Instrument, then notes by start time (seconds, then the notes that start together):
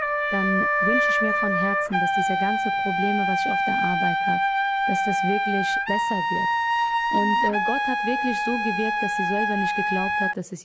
trumpet
0.00 D5
1.91 G5
5.86 A#5
7.53 G#5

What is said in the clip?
dann wünsche ich mir von Herzen, dass diese ganze Probleme, was ich auf der Arbeit habe, dass das wirklich besser wird. Und äh, Gott hat wirklich so gewirkt, dass sie selber nicht geglaubt hat, dass es